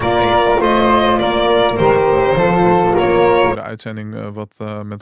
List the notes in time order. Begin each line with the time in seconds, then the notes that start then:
0.00 A#3 F4 A#4 D5
0.60 A3 C5 D#5
1.19 A#3 A#4 D5
1.76 D#3 G4 C5
2.34 F3 F4 A4
2.94 A#3 A#4 C#5